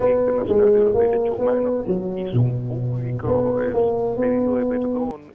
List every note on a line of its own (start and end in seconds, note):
0.00 0.45 B3
0.48 0.93 G#3
0.93 1.38 A#3
1.38 1.85 B3
1.87 2.33 F#3
2.33 3.26 B2
3.26 3.73 B3
3.73 4.16 A#3
4.16 5.09 B3